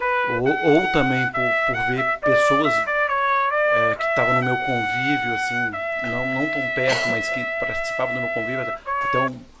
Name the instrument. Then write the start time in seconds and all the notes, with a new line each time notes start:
trumpet
0.00 B4
0.45 F#5
1.33 E5
1.74 F#5
1.97 E5
2.22 D5
2.64 E5
2.86 D5
3.08 C#5
3.50 D5
3.98 E5
4.41 F#5
5.72 E5
8.85 C#5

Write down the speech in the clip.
ou, ou também por, por ver pessoas é, que estavam no meu convívio, assim, não, não tão perto, mas que participavam do meu convívio, até, até um,